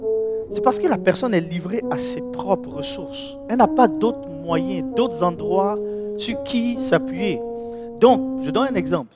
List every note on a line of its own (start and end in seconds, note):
0.00 0.45 A3
0.50 0.92 G#3
0.92 1.80 F#3
1.80 2.70 B3
2.71 3.61 C#4
3.61 4.03 D#4
4.03 4.48 C#4
4.49 4.91 C4
4.91 5.36 A#3
5.37 6.26 G#3
6.29 6.74 C#4
6.74 7.16 C4
7.16 8.06 A#3
8.08 8.98 C4